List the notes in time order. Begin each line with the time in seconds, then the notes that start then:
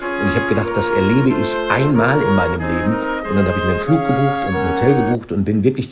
0.00 C#4 F4 G#4 C#5
0.63 A#3 A#4
1.28 A3 C5
1.93 A#3 A#4 C#5
2.58 C4 D#4 G#4 D#5
2.89 A#4
3.22 G#3 G#4 C5
3.85 C#4 C#5 F5
4.51 A#3 C#4 F#5
4.84 D#4